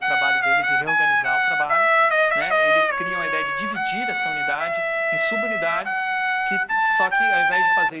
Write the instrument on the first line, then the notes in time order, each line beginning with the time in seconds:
trumpet
0.01 F#5
0.42 F5
0.62 F#5
0.86 G#5
1.24 F#5
1.68 E5
2.10 D#5
2.30 E5
2.41 F#5
2.50 D#5
2.91 C#5
3.74 F#5
4.59 E5
5.84 F#5
6.68 A5
7.10 G5
7.51 A5